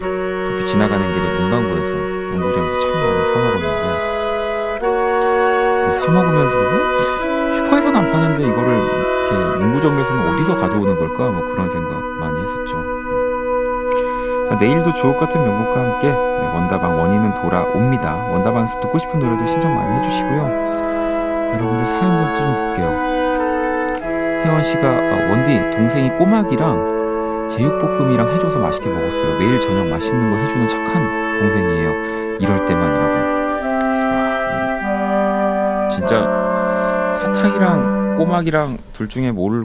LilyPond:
<<
  \new Staff \with { instrumentName = "flute" } { \time 4/4 \tempo 4 = 50 cis''2 dis''4 e''4 | fis''4 dis''4 e''4 dis''4 | cis''4 b'2. | fis''1 |
gis''4 e''4 fis''2 | e''2 cis''4 d''4 | b'4 cis''2 d''4 | e''4 d''4 c''4 b'4 | }
  \new Staff \with { instrumentName = "oboe" } { \time 4/4 ais'2 b'2 | cis''4 b'4. ais'8 b'4 | ais'4 b'2.~ | b'1~ |
b'2 cis''4 b'8 a'8 | gis'2 a'2 | b'4 a'2 g'4~ | g'2 d'2 | }
  \new Staff \with { instrumentName = "clarinet" } { \time 4/4 fis'2. gis'4 | fis'2 e'4 fis'4~ | fis'8 e'8 dis'2.~ | dis'1 |
e'8 dis'8 e'2 dis'4 | e'2. fis'4 | e'2. d'4 | c'4 b4 a4 g4 | }
  \new Staff \with { instrumentName = "bassoon" } { \time 4/4 fis2 b8 ais8 gis4 | ais4 b4 cis'4 dis'8 e'8 | fis'8 fis8 b2.~ | b1 |
e8 fis8 gis4 a4 b4 | e2 a4 fis4 | gis4 a2 b4 | c'4 g4 fis4 g4 | }
>>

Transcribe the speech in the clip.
학교 지나가는 길에 문방구에서 문구점에서 참 많이 사 먹었는데 뭐사 먹으면서도 왜 슈퍼에서는 안 파는데 이거를 이렇게 문구점에서는 어디서 가져오는 걸까 뭐 그런 생각 많이 했었죠. 네. 자, 내일도 주옥 같은 명곡과 함께 네, 원다방 원인은 돌아옵니다. 원다방에서 듣고 싶은 노래도 신청 많이 해주시고요. 여러분들 사연들도 좀 볼게요. 혜원 씨가 어, 원디 동생이 꼬막이랑 제육볶음이랑 해줘서 맛있게 먹었어요. 매일 저녁 맛있는 거 해주는 착한 동생이에요. 이럴 때만이라고. 와, 이 진짜 사탕이랑 꼬막이랑 둘 중에 뭐를